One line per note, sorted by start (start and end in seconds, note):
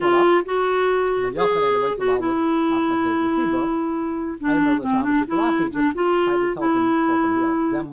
0.00 0.44 F4
0.45 1.33 F#4
1.35 1.97 G#4
1.97 2.19 F#4
2.19 4.38 E4
4.40 4.81 D4
4.81 5.02 C4
5.02 5.24 D4
5.27 5.70 E4
5.70 5.92 D4
5.94 6.57 F4
6.57 7.86 E4